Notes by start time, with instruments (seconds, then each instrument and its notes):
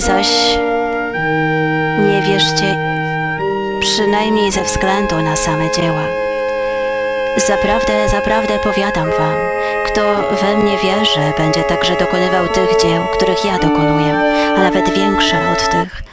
0.00 tuba A#3, saxophone D4, violin A#4, trumpet F5
1.12 tuba D#3, saxophone D#4, trumpet G5
3.37 tuba G3, trumpet A#5
4.50 tuba G#3, violin C5, trumpet G#5
9.03 saxophone G#4, trumpet D#5
10.15 tuba C#4, violin C#5, trumpet E5
12.46 tuba A3, saxophone A4
13.56 tuba D4, violin D5, trumpet F#5
14.12 trumpet G5
14.71 violin E5, trumpet A5
15.28 tuba C#4